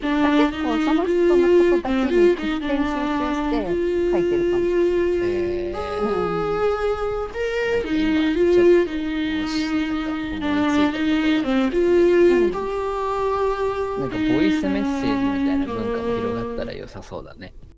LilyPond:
\new Staff \with { instrumentName = "viola" } { \time 4/4 \tempo 4 = 115 d'4 dis'4 f'4. c'8 | f'8 dis'8 d'2 f'4~ | f'2. gis'4~ | gis'2 ais'4 dis'4 |
f'4 dis'2. | d'4 dis'4 c'8 f'4. | g'2. dis'4 | cis'2 ais2 | }